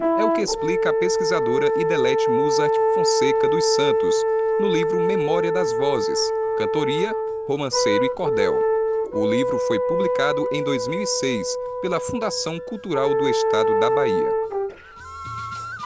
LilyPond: \new Staff \with { instrumentName = "horn" } { \time 4/4 \tempo 4 = 130 e'4 a'2.~ | a'1~ | a'1~ | a'1~ |
a'8. b'4 a'2 b'16~ | b'1~ | b'1 | a'2.~ a'8 g'8 | }